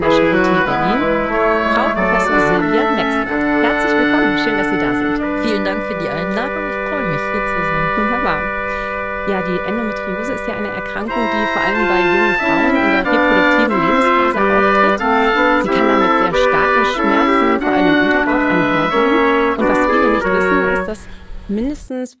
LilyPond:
<<
  \new Staff \with { instrumentName = "oboe" } { \time 4/4 \tempo 4 = 92 b'2 cis''4 d''4 | e''4 fis''2. | d''1~ | d''1~ |
d''4 ais''4 a''4. g''8 | f''4 e''4 d''4 f''4 | e''4 d''4 e''4 fis''4 | e''2 d''4 cis''4 | }
  \new Staff \with { instrumentName = "trumpet" } { \time 4/4 gis'8 fis'8 e'2 a'8 fis'8 | a'1 | b'1~ | b'1~ |
b'4 c''2 e''4 | d''4 c''4 b'4 a'4 | g'8 a'8 b'4 a'8 g'8 fis'4 | b'4 cis''4 fis'8 gis'8 ais'4 | }
  \new Staff \with { instrumentName = "clarinet" } { \time 4/4 e'4 b8 gis8 a4. d'8~ | d'8 cis'8 d'2.~ | d'4 g'2.~ | g'1~ |
g'2 f'4 e'4 | d'4 e'8 f'8 g'4 c'8 d'8 | e'4 g'4 e'4 d'4~ | d'4 cis'4 d'8 e'8 fis'4 | }
  \new Staff \with { instrumentName = "bassoon" } { \time 4/4 e8 fis8 gis8 e8 a8 gis8 fis8 d8 | a4 d2. | g1~ | g1~ |
g4 e'4 f'4 cis'4 | b4 c'4 g4 a8 b8 | c'4 b4 cis'4 d'4 | gis4 ais4 b4 fis4 | }
>>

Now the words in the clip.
der Charité Berlin, Frau Professor Silvia Mexner. Herzlich willkommen. Schön, dass Sie da sind. Vielen Dank für die Einladung. Ich freue mich, hier zu sein. Wunderbar. Ja, die Endometriose ist ja eine Erkrankung, die vor allem bei jungen Frauen in der reproduktiven Lebensphase auftritt. Sie kann damit sehr starken Schmerzen, vor allem im Unterbauch, einhergehen. Und was viele nicht wissen, ist, dass mindestens